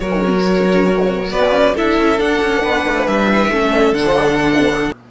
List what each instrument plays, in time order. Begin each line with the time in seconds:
0.00 cello F#3, viola F#4, violin A#4 C#5
1.31 cello B3, violin B4 D5
1.51 cello C#4
1.74 cello D4, viola E4, violin A4 E5
1.97 cello C#4
2.18 viola D4, cello D4, violin F#5
2.41 cello C#4
2.63 cello B3, violin B4
2.87 cello A3
3.07 cello G3, violin E5
3.50 cello A3, viola C#4, violin A4
3.92 cello D3, viola D4, violin F#5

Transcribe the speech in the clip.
police to do homeless outreach or we're going to create a drug court